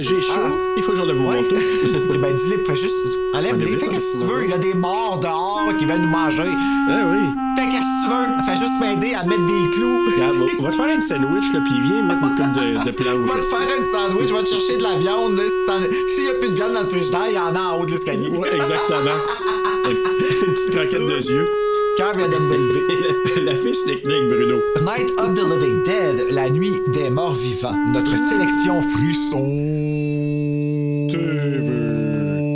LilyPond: \new Staff \with { instrumentName = "clarinet" } { \time 4/4 \tempo 4 = 65 fis'1~ | fis'2 dis'4 cis'4 | c'2 f'4. dis'8 | cis'2 fis'2~ |
fis'1 | gis'4 fis'2 gis'4 | fis'2 gis'4 fis'4~ | fis'2 d'2 | }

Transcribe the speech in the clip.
J'ai chaud, Ah. il faut que j'enlève mon Ouais. manteau. Eh ben, dis-le, fais juste. Enlève-les. Fais qu'est-ce que tu veux. Il y a des morts dehors qui veulent nous manger. ah oui. Fais qu'est-ce que tu veux. Fais juste m'aider à mettre des clous. Regarde, va, va te faire une sandwich, là, puis viens mettre une coupe de, de planche. Va te faire un sandwich, va te chercher de la viande. Si S'il y a plus de viande dans le frigidaire, il y en a en haut de l'escalier. Ouais, exactement. une, petite- une petite croquette de yeux. Cœur vient de me lever. Et la, la fiche technique, Bruno. Night of the Living Dead, la nuit des morts vivants. Notre sélection frisson.